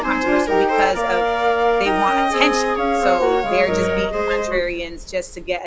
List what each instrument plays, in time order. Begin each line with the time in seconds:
0.00 bassoon C4, clarinet D#4, viola C5, flute G#5
0.22 bassoon D4, clarinet F4
0.46 bassoon D#4, clarinet G4, viola A#4, flute G5
0.68 clarinet A4, viola C5
0.92 bassoon A#3, clarinet A#4, viola D5, flute F5
1.84 bassoon D#4, viola D#5, flute G5
2.07 bassoon C#4
2.29 bassoon C4, clarinet G#4, flute G#5
2.75 bassoon C#4, viola C#5, flute F5
3.00 bassoon C4
3.18 bassoon A#3, clarinet F#4, flute F#5
3.42 bassoon G#3, clarinet G#4, flute F5
3.65 bassoon F#3, clarinet A#4, flute D#5
4.10 bassoon G#3, clarinet G#4, viola C5
4.47 clarinet F#4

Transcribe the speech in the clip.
controversial because of they want attention. So they're just yeah. being contrarians just to get